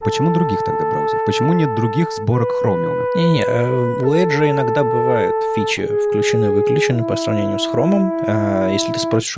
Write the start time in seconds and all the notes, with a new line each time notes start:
0.01 A4
2.30 B4
4.03 A4
5.77 G#4
6.92 E4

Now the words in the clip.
Почему других тогда браузер? Почему нет других сборок Chromium? Не-не, э, у Edge иногда бывают фичи включены-выключены по сравнению с Chrome. Э, если ты спросишь